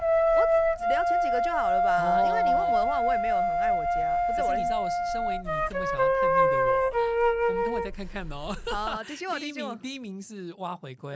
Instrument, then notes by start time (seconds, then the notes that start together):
flute
0.00 E5
0.74 F5
5.45 D#5
5.72 C#5
5.97 C5
6.92 A#4